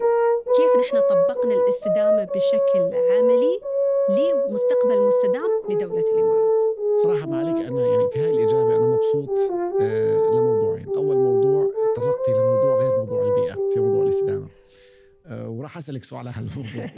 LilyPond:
\new Staff \with { instrumentName = "horn" } { \time 4/4 \tempo 4 = 133 ais'4 b'4 cis''4 b'4 | dis''4 cis''4. b'4. | cis''2 b'2 | a'8 gis'8 a'2 gis'4 |
e'4 b'4 a'2~ | a'8 g'8 f'8 g'8 a'2 | g'2 a'8 b'8 c''4~ | c''4 b'4 g'2 | }